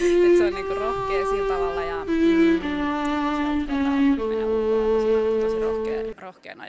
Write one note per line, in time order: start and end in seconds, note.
0.00 0.51 F4
0.51 2.07 G4
2.07 2.59 E4
2.62 3.66 D4
3.68 4.17 C#4
4.17 6.13 A3